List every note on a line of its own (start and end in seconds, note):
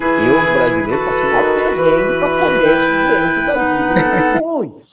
0.00 1.31 E3
0.00 0.87 E4
0.00 0.88 G#4
0.00 2.64 B4
0.89 2.64 F#4
0.89 1.77 A4
1.31 1.75 D#3
1.75 3.51 E3
1.75 3.96 B4
2.64 3.52 E4
2.64 3.52 G5
3.51 4.40 B3
3.51 4.40 D#4
3.51 4.40 F#5
3.96 4.40 A4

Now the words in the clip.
Eu, brasileiro, passei o maior perrengue para comer dentro da Disney em